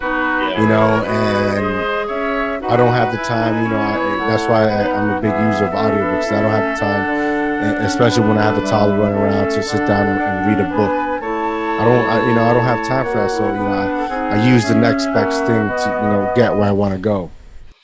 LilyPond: <<
  \new Staff \with { instrumentName = "flute" } { \time 4/4 \tempo 4 = 115 b'4. cis''8 dis''2 | e''4 fis''4 gis''2 | fis''2 e''2~ | e''4 fis''2.~ |
fis''8 e''2 fis''4.~ | fis''8 gis''4 a''2~ a''8~ | a''4 fis''2. | e''2 dis''2 | }
  \new Staff \with { instrumentName = "oboe" } { \time 4/4 fis'4 gis'8 ais'8 b'4 c''4 | cis''4 b'2 cis''4~ | cis''4 b'8 fis'8 gis'4 a'4~ | a'2.~ a'8 b'8~ |
b'4. a'2~ a'8~ | a'8 b'4 cis''2~ cis''8~ | cis''2 b'8. a'16 gis'4~ | gis'4 fis'2. | }
  \new Staff \with { instrumentName = "clarinet" } { \time 4/4 dis'4 e'4 fis'4 gis'4~ | gis'4 fis'4 e'2~ | e'4 dis'4 b4 cis'8 d'8 | e'8 cis'8 d'2.~ |
d'4. cis'4 d'4.~ | d'4. e'2~ e'8~ | e'4 fis'8 e'8 d'4 dis'4 | cis'2 b2 | }
  \new Staff \with { instrumentName = "bassoon" } { \time 4/4 b4 e4 b4 gis4 | cis'4 dis'4 e'8 dis'8 cis'8 b8 | a4 b4 e4 a8 b8 | cis'8 a8 d'8 d4 d'8 cis'8 b8 |
a8 g4 a4 d4 d'8 | cis'8 b4 a2~ a8~ | a4 ais4 b4 c'4 | cis'4 ais4 b2 | }
>>